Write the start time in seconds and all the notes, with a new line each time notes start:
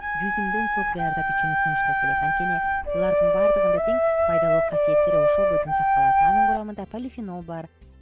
0.00 G#5
0.97 G5
2.85 D5
3.76 E5
4.70 D5
5.65 G5